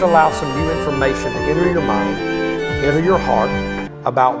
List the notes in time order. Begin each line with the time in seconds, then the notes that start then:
0.00 G3 G4 A#5
0.06 D5
0.22 A3
0.44 A#3
0.68 C4
0.88 D4 A5
1.32 D3 F#4
1.53 C5
1.74 G3 D4 B4 G5
2.17 C4 E4 A4
2.58 D4 F#5
3.00 G3 B4 G5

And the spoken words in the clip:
allow some new information to enter your mind, enter your heart about